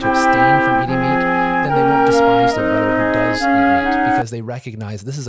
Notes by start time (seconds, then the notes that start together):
0.00 C4 E4 G4 G5
0.86 F3 C4 G#4 G#5
1.68 A#3 C#4 A#4 G5
2.12 F5
2.51 C4 D#4 D#5
2.98 G#4
3.38 C#4 F5
3.82 D#4 F#5